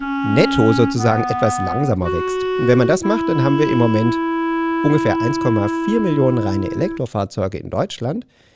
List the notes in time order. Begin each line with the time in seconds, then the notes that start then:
0.00 C#4
0.96 B3
2.02 F#4
2.99 E4